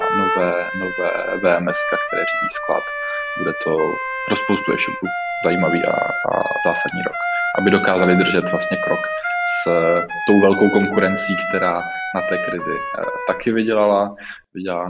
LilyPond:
\new Staff \with { instrumentName = "trumpet" } { \time 4/4 \tempo 4 = 143 a'4 c''2. | d''4 e''4 d''2~ | d''4 c''2. | f''2. gis''4~ |
gis''8 fis''8 f''4 fis''4 f''4 | dis''2 f''4 e''4 | gis''4 fis''4 e''2 | fis''4 dis''4 cis''4 b'4 | }